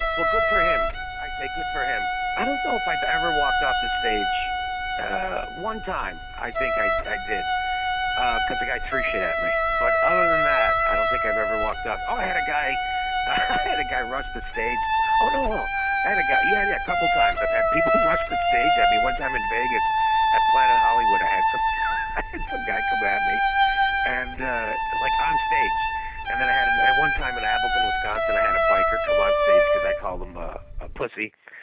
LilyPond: \new Staff \with { instrumentName = "violin" } { \time 4/4 \tempo 4 = 64 e''4 fis''2.~ | fis''2. e''8 fis''8~ | fis''4. e''2~ e''8~ | e''8 fis''2. a''8~ |
a''8 g''4. f''8 e''4 f''8~ | f''8 a''2.~ a''8 | g''2 a''2 | g''4 fis''4 e''4 d''4 | }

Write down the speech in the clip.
Well, good for him. I say good for him. I don't know if I've ever walked off the stage. Uh, one time, I think I I did because uh, guy threw shit at me. But other than that, I don't think I've ever walked off. Oh, I had a guy. I had a guy rush the stage. Oh no, no, I had a guy. Yeah, yeah, a couple times. I've had people rush the stage at me. One time in Vegas at Planet Hollywood, I had some. I had some guy come at me, and uh like on stage. And then I had an, at one time in Appleton, Wisconsin, I had a biker come on stage because I called him a, a pussy,